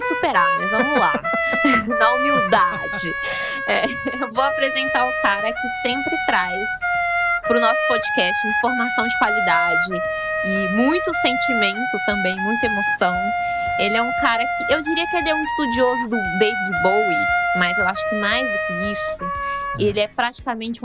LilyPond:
\new Staff \with { instrumentName = "trumpet" } { \time 4/4 \tempo 4 = 97 b'8 cis''8 d''4 e''4 d''4 | cis''2. dis''4~ | dis''4 fis''2 f''4 | dis''4 gis''4 fis''4 f''4 |
dis''2 f''4 fis''4 | gis''4 f''2. | gis''4 ais''4 fis''4 f''4~ | f''4 dis''2 cis''4 | }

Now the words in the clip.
superar, mas vamos lá. Na humildade. É, eu vou apresentar o cara que sempre traz para o nosso podcast informação de qualidade e muito sentimento também, muita emoção. Ele é um cara que eu diria que ele é um estudioso do David Bowie, mas eu acho que mais do que isso, ele é praticamente